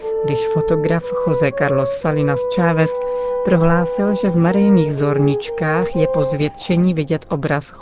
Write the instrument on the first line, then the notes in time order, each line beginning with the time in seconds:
horn
0.00 A4
1.00 B4
1.49 C#5
2.01 B4
4.46 A#4
4.94 G#4
5.45 A#4
5.92 C5